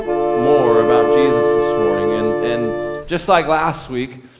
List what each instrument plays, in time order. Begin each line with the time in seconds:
0.00 bassoon D3, saxophone F4, viola A4
0.06 clarinet D5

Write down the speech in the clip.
more about Jesus this morning. And, and just like last week,